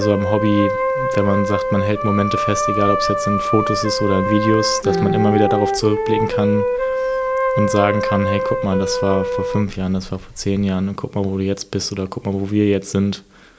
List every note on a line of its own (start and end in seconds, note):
0.00 1.94 C5
1.94 3.84 D5
3.84 4.81 C5
4.83 5.80 G4
5.80 6.29 A4
6.29 6.77 B4
6.77 8.70 C5
8.70 9.66 B4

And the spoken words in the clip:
so einem Hobby, wenn man sagt, man hält Momente fest, egal ob es jetzt in Fotos ist oder in Videos, dass mhm. man immer wieder darauf zurückblicken kann und sagen kann, hey, guck mal, das war vor fünf Jahren, das war vor zehn Jahren und guck mal, wo du jetzt bist oder guck mal, wo wir jetzt sind.